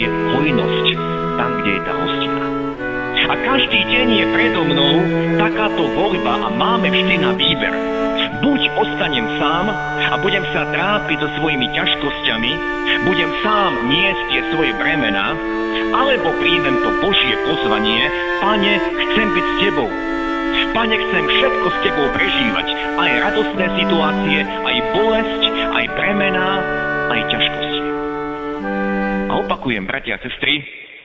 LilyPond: <<
  \new Staff \with { instrumentName = "clarinet" } { \time 4/4 \tempo 4 = 65 e'8 fis'8 gis'4 a'4 b'4 | cis''4 b'4 cis''4 d''4 | e''4 fis''2.~ | fis''4 a''4. ais''8 a''8 g''8~ |
g''8 a''2 g''4 a''8~ | a''8 ais''4 a''2 g''8~ | g''8 fis''4 e''8 fis''16 g''16 e''4. | d''2 a'4 b'4 | }
  \new Staff \with { instrumentName = "oboe" } { \time 4/4 b4 e'2 fis'8 gis'8 | a'4. gis'8 a'2~ | a'1~ | a'8. d''2.~ d''16~ |
d''8 cis''4 d''4. c''4~ | c''8 d''4 e''4 d''4.~ | d''8 a'4 b'4 a'4 e'8 | fis'2. g'4 | }
  \new Staff \with { instrumentName = "viola" } { \time 4/4 gis8 a8 b4 cis'4 d'4 | e'2. fis'4 | cis'4 d'2.~ | d'4. f'2 e'8 |
d'8 e'4 f'4 g'4 f'8~ | f'4. e'4 fis'4 d'8~ | d'2. cis'4 | a2 d'2 | }
  \new Staff \with { instrumentName = "cello" } { \time 4/4 e2 cis4 b,4 | a,4 e4 a8 gis8 fis4 | a4 d2.~ | d4. d'4 ais4.~ |
ais8 a4 d'4 e'4 f'8 | e'8 d'4 cis'4 a4 b8 | cis'8 d'4 g4 a4. | d2. g4 | }
>>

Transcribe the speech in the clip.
je hojnosť, tam, kde je tá hostina. A každý deň je predo mnou takáto voľba a máme vždy na výber. Buď ostanem sám a budem sa trápiť so svojimi ťažkosťami, budem sám niesť tie svoje bremena, alebo príjmem to Božie pozvanie, Pane, chcem byť s Tebou. Pane, chcem všetko s Tebou prežívať. Aj radostné situácie, aj bolesť, aj bremená, aj ťažkosti. A opakujem, bratia a sestry,